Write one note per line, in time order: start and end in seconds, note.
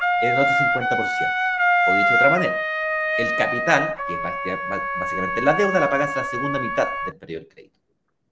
0.00 0.79 F5
0.80 1.59 F#5
1.59 2.36 F5
2.36 3.94 D#5
3.97 7.12 C#5